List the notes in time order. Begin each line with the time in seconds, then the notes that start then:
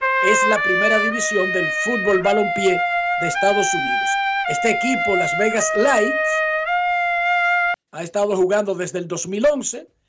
0.01 C5
0.56 D5
1.11 D#5
2.23 F5
3.34 G5
4.45 F5
5.58 D#5
6.65 F5